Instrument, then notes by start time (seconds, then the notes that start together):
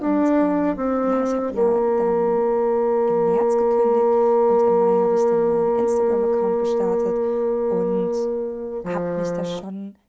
bassoon
0.00 D4
0.76 C4
1.54 A#3
8.83 F3